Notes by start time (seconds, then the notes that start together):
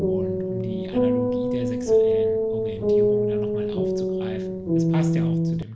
0.00 F#3
0.92 B3
1.86 A3
2.81 G#3
3.74 F#3
4.66 E3